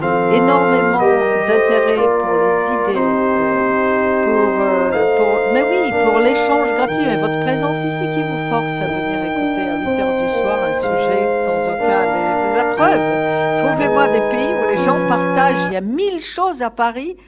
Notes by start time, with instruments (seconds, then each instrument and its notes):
0.00 tuba F3, trombone C4, horn A4, trumpet F5
0.97 tuba G3, trombone G4, horn A#4, trumpet D#5
1.47 tuba A3, horn C5
1.94 tuba A#3, trombone F4, horn A#4, trumpet D5
2.94 tuba C4, trombone D#4, horn G4, trumpet C5
4.91 tuba A3, horn C5, trumpet F5
5.89 tuba A#3, trombone D4, horn A#4
6.87 tuba D#3, trombone D#4, trumpet G5
8.86 tuba D#4
9.34 tuba D4
9.83 tuba C4, horn C5
10.32 tuba A#3
10.82 tuba G#3, trumpet F5
11.78 tuba A#3, trombone D4, horn A#4
12.77 tuba D#3, trombone D#4, trumpet G5
13.76 tuba G#3, horn B4, trumpet G#5
14.73 tuba F3, trombone C#4